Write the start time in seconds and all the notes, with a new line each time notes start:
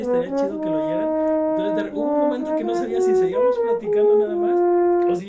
0.00 B3
0.24 C#4
0.48 D#4
1.91 D4
2.37 D#4
2.62 F4
2.86 F#4
3.31 B4
3.55 A#4
3.83 G#4
4.26 F4